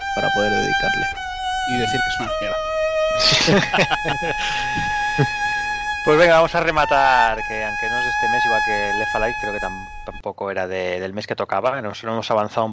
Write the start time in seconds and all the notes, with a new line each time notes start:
0.00 G5
1.16 F#5
2.25 D#5
3.39 G#5
6.81 A5
7.37 G#5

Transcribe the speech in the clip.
para poder dedicarle. Y decir que es una mierda. Pues venga, vamos a rematar, que aunque no es de este mes, igual que Left Alive, creo que tam- tampoco era de- del mes que tocaba, nos hemos avanzado un